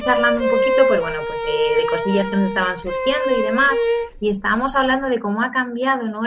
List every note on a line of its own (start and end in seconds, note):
0.00 0.39 D5
0.39 0.99 C5
0.99 2.84 A#4
2.87 3.67 C5
3.67 4.08 A#4